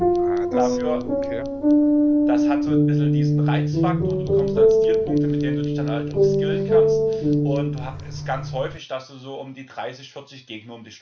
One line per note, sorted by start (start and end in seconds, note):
0.00 0.51 F4
0.51 1.05 B3
1.08 1.61 C#4
1.61 2.67 D4
2.67 3.73 D3
3.73 4.00 E3
4.00 4.27 F#3
4.28 4.54 G3
4.55 5.06 A3
5.06 6.13 D3
6.15 6.68 G3
6.68 7.21 A3
7.21 7.75 D3